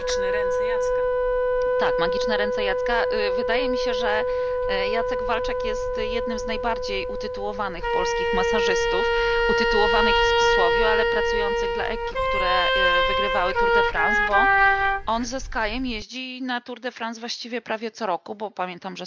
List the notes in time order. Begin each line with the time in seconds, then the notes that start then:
0.00 B4
7.82 A#4
12.15 C5
13.54 A#4
13.94 G#4
14.31 G4